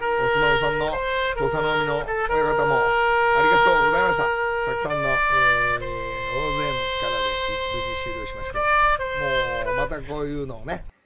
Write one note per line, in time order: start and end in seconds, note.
0.00 0.91 A#4
0.92 1.35 C5
1.35 2.04 A#4
2.06 2.29 A4
2.29 4.88 A#4
4.88 5.79 D5
5.80 8.53 C5
8.54 8.98 D5
8.98 9.65 C5
9.65 9.88 B4